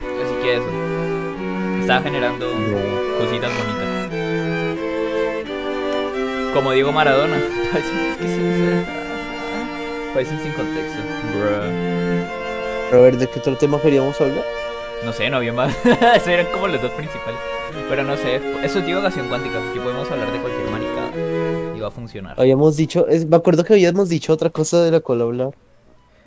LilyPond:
<<
  \new Staff \with { instrumentName = "violin" } { \time 4/4 \tempo 4 = 88 b'2 ais'4 b'8 cis''8 | d''4 e''4 g''4 c''4 | d''4 e''4 f''4 g''4 | f''2. g''4~ |
g''4 f''2 d''4~ | d''2. f''4~ | f''4 cis''4 dis''4 f''4 | fis''4 dis''4 cis''4 b'4 | }
  \new Staff \with { instrumentName = "violin" } { \time 4/4 fis'4 g'4 fis'2 | b'2 a'8 gis'8 a'4 | g'2 a'4 ais'4 | a'4 ais'2.~ |
ais'4 a'4 c''4 ais'4~ | ais'2. c''4~ | c''4 ais'4 gis'2 | fis'4. b'4 ais'8 gis'4 | }
  \new Staff \with { instrumentName = "viola" } { \time 4/4 d'4 cis'2 d'8 e'8 | fis'4 b4 e'2 | d'4 c'4. f'4 e'8 | f'4 d'2 dis'4 |
d'4 c'4 f'2~ | f'1~ | f'2 dis'4 cis'4~ | cis'4 b8 cis'8 dis'4 e'4 | }
  \new Staff \with { instrumentName = "cello" } { \time 4/4 b4 e4 fis4 b,4 | b8 a8 gis8 fis8 e4 a4 | b4 c'4 a8 d'8 ais8 c'8 | f4 ais2 dis4~ |
dis4 f4 a4 ais4~ | ais2. a4~ | a4 ais4 c'4 cis'4 | ais4 b4 b,4 e4 | }
>>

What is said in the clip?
Así que eso. Estaba generando cositas bonitas. Como Diego Maradona. Parecen, sin contexto. Bruh. Pero a ver, ¿de qué otro tema queríamos hablar? No sé, no había más. Esos eran como los dos principales. Pero no sé. Eso es divagación cuántica. Aquí podemos hablar de cualquier maricada. Y va a funcionar. Habíamos dicho, es- me acuerdo que habíamos dicho otra cosa de la cual hablar.